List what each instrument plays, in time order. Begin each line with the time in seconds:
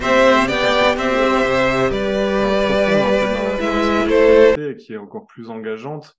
0.01 cello C4, viola G4, violin C5 E5
0.47 cello B3, violin D5 G5
0.96 cello C4, violin C5 E5
1.45 cello C3
1.90 cello G3, violin B4 D5
3.58 cello G#3, viola E4, violin E5
4.06 cello A3, violin A4 C5